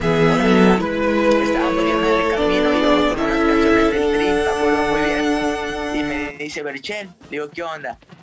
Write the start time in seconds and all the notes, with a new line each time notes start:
0.00 E3 B3 G#4 E5
0.38 F#3 A4
0.77 G#3 E4 B4
1.56 A3 C#5
2.01 A4
2.36 B3 D4 D5
2.77 G#4
3.16 C#4 E4 A4 E5
3.91 D4 F#5